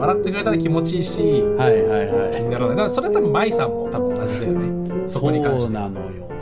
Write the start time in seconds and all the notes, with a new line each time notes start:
0.00 G#3
0.22 F#3
0.45 E3
0.92 F#3
1.16 G#3
1.62 A3
2.09 A#3
2.57 B3
3.04 G#3
3.49 A#3
3.95 B3
4.45 F3
4.93 F#3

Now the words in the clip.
笑ってくれたら気持ちいいしはいはいはい。気にならない。だからそれは多分舞さんも多分同じだよね。そこに関して。そうなのよ。